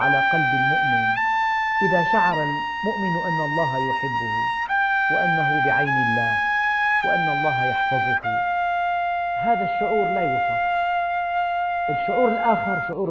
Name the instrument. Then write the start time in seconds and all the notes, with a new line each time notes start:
trumpet
0.00 G5
1.16 A5
2.32 A#5
4.68 G5
5.86 G#5
7.02 G5
8.23 F5